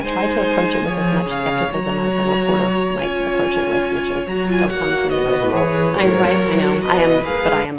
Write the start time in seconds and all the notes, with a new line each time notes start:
0.00 G#3 D#4 C5 G#5
0.85 F3 G#4 C#5
1.25 C#3 F5
1.71 F#3 F#4 A#5
2.98 C#4 F4 G#5
4.27 F#3 F#4 A#5
4.48 F4 G#5
4.68 A#3 F#4 F#5
5.09 B3 D#5
5.34 B4
5.53 E3 G#4 C#5
5.95 F#3 F#4 A#4
6.81 B3 B4 D#5
7.23 A#3 G#4 F5
7.46 G#3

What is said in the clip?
try to approach it with as much skepticism as a reporter might approach it with, which is don't come to me That's with. a lot. I'm yeah. right. I know. I am, but I am